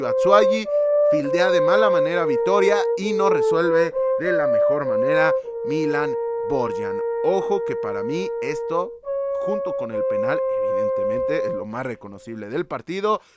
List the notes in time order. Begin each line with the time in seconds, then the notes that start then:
0.00 C5
0.64 D5
1.23 C5
2.11 A#4
3.01 A4
3.60 B4
3.92 C5
4.24 D5
4.83 C5
5.44 A#4
9.03 C#5
9.91 C5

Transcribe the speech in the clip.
Batsuagi fildea de mala manera Vitoria y no resuelve de la mejor manera Milan Borjan. Ojo que para mí esto junto con el penal, evidentemente es lo más reconocible del partido,